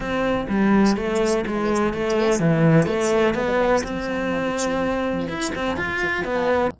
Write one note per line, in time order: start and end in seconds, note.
0.00 0.47 C4
0.48 0.96 G3
0.96 1.44 A3
1.46 1.93 G#3
1.93 2.39 A3
2.39 2.86 E3
2.86 3.34 A3
3.34 3.82 B3
3.83 5.27 C4
5.28 5.52 E4
5.55 5.76 C4
5.76 6.24 F4
6.24 6.71 B3